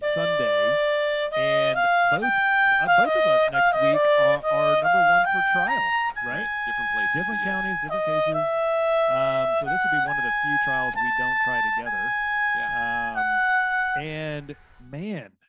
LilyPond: \new Staff \with { instrumentName = "clarinet" } { \time 4/4 \tempo 4 = 137 d''2. dis''4 | f''4 g''4. f''8 dis''4 | f''8 dis''8 d''4 dis''4 f''4 | g''4 ais''4 gis''2~ |
gis''2 dis''4 e''4~ | e''2 fis''4 gis''4~ | gis''4 a''2 gis''4~ | gis''2 fis''2 | }